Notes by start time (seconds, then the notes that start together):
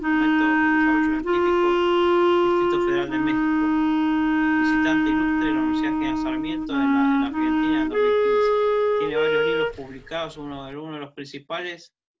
0.00 D#4
1.23 F4
3.07 D#4
6.68 C#4
7.29 D#4
7.90 G#4
9.11 A#4